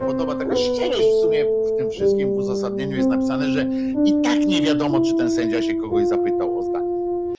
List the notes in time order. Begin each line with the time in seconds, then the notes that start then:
0.00 C4
0.51 B3
0.97 A3
1.99 G3
2.96 C4
3.94 D4
4.89 E4
5.90 F4